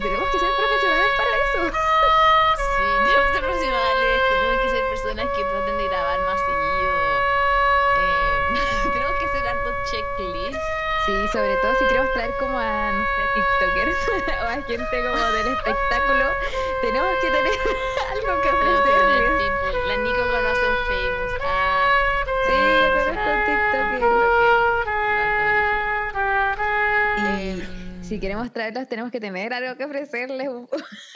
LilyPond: \new Staff \with { instrumentName = "oboe" } { \time 4/4 \tempo 4 = 70 cis''2 dis''4 cis''4 | c''2 cis''2~ | cis''1~ | cis''16 dis''4 c''4 cis''4.~ cis''16~ |
cis''4~ cis''16 dis''4 cis''4 c''8.~ | c''4~ c''16 cis''4.~ cis''16 b'4~ | b'4 cis''4 c''4 gis'4 | ais'4 gis'4. g'8 gis'4 | }